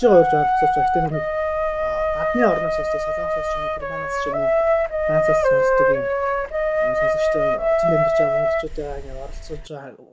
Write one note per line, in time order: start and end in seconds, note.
0.00 1.08 F#5
1.10 3.80 D#5
3.80 4.33 C#5
4.33 4.87 E5
4.89 5.43 D#5
5.43 5.93 C5
5.93 6.47 C#5
6.50 7.57 D#5
7.57 8.66 E5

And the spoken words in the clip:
байгаа урьж байгаа. Гэтэ нэг гадны орноос сонсдог, Солонгосоос ч юм уу, Германаас ч юм уу, Францаас сонсдог юм сонсогчтой тэнд амьдарч байгаа монголчуудаа ингээ оролцуулж байгаа